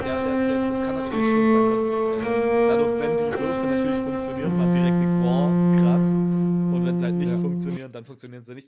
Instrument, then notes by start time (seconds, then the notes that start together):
double bass
0.00 C4
1.12 A3
2.22 A#3
3.34 C4
4.43 F3